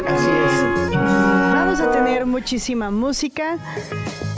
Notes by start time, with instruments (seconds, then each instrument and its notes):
0.00 bassoon C#3, clarinet F4, oboe G#4, flute C#5
0.86 bassoon F#3, clarinet C#4, oboe F#4, flute A#4
1.77 bassoon D#3, clarinet B3, flute B4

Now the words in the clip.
también. Eh, vamos a tener muchísima música.